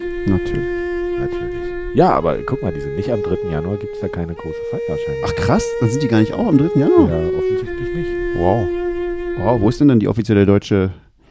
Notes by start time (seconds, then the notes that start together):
0.00 F4
2.18 G#4
4.36 A#4
6.53 G#4
7.09 F#4
7.64 F4